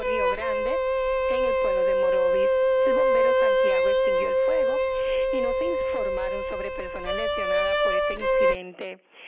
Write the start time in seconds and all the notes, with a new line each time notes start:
0.00 B4
0.40 C5
7.05 D5
8.20 C5